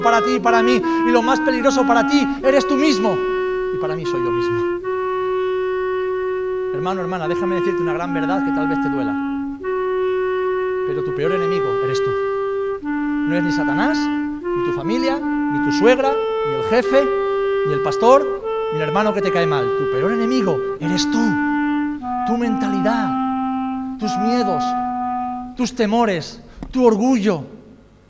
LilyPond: \new Staff \with { instrumentName = "clarinet" } { \time 4/4 \tempo 4 = 75 gis'8 fis'8 e'8 dis'8 cis'4 fis'4~ | fis'4 f'4 fis'2~ | fis'4 f'4 cis'2 | fis'2 g'2 |
d'2 f'8 e'8 d'4 | a'4 g'2 a'4 | g'2 d'4. b8 | c'2 b2 | }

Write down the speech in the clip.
para ti y para mí. Y lo más peligroso para ti eres tú mismo. Y para mí soy yo mismo. Hermano, hermana, déjame decirte una gran verdad que tal vez te duela. Pero tu peor enemigo eres tú. No es ni Satanás, ni tu familia, ni tu suegra, ni el jefe, ni el pastor, ni el hermano que te cae mal. Tu peor enemigo eres tú. Tu mentalidad, tus miedos, tus temores, tu orgullo.